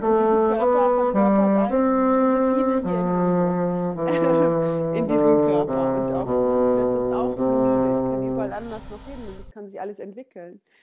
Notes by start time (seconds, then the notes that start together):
0.00 A3
0.58 B3
1.13 G3
1.68 C4
2.83 F3
3.95 E3
5.07 D3
5.66 C3
6.24 B2
7.35 C3